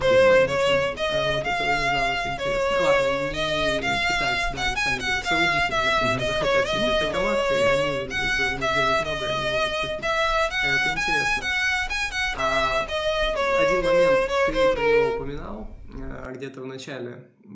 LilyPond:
\new Staff \with { instrumentName = "violin" } { \time 4/4 \tempo 4 = 126 c''4 cis''4 dis''4 f''4~ | f''4 cis''2 dis''4 | f''4. fis''8 gis''8 fis''8 f''4 | e''4 dis''8 cis''8 dis''4 cis''4~ |
cis''4 fis''4 e''4 dis''4~ | dis''4 e''4 fis''4 gis''4 | fis''4 gis''8 fis''8 e''4 dis''4 | cis''4 c''4 cis''8 c''8 ais'4 | }